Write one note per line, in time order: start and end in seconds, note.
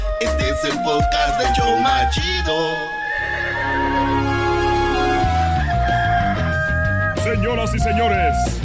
0.00 0.71 D#5
0.73 1.41 F5
1.41 2.09 G5
2.09 3.50 G#5
3.52 4.23 A#5
4.23 4.92 G#5
4.92 5.62 F#5
5.65 6.34 F5
6.34 7.75 D#5
7.77 8.46 F5